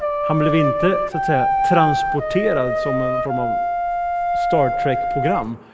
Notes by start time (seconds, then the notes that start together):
0.00 D5
1.11 G5
2.18 D#5
3.27 F5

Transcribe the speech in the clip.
Han blev inte så att säga transporterad som en form av Star Trek-program,